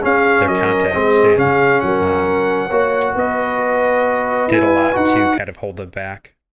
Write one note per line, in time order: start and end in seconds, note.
0.00 0.90 C#4
0.00 0.47 C#4
0.00 0.45 G#4
0.00 0.47 F5
0.47 0.92 F#3
0.47 0.92 A#4
0.47 1.37 D#5
0.92 1.37 G#3
0.92 1.35 C4
0.92 1.84 G#4
1.35 1.81 C#3
1.35 2.69 C#4
1.35 1.80 F5
1.80 2.70 F#3
1.80 2.67 A#4
1.80 3.14 F#5
2.67 3.15 A#3
2.67 4.50 F#4
2.67 3.12 C#5
3.14 4.48 B3
3.14 5.38 B4
3.14 4.52 D#5
4.48 4.93 E4
4.48 4.92 E4
4.48 4.96 G#5
4.92 5.38 D#4
4.92 5.37 F#4
4.92 5.38 F#5